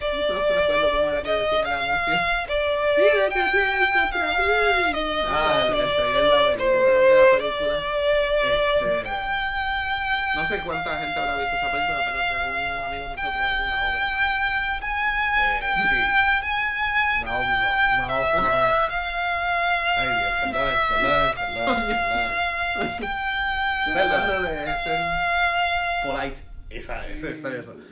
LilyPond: \new Staff \with { instrumentName = "violin" } { \time 4/4 \tempo 4 = 73 d''4. dis''8 f''4 d''4 | g''4 f''4 dis''4 d''4 | c''4 d''2 g''4~ | g''4 f''2. |
g''2 gis''4 g''4 | gis''4 g''4 e''4 f''4~ | f''4 e''4 f''2 | g''2 f''2 | }